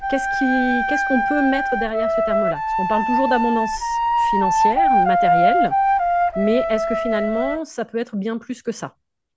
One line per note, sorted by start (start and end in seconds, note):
0.00 1.89 G5
1.90 2.52 E5
2.52 3.78 A5
3.79 4.42 A#5
4.42 4.73 A5
4.74 5.05 G5
5.05 5.68 F5
5.70 5.99 G5
5.99 6.30 F5
6.32 7.58 E5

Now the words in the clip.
Qu'est-ce qu'on peut mettre derrière ce terme-là? Parce qu'on parle toujours d'abondance financière, matérielle, mais est-ce que finalement, ça peut être bien plus que ça?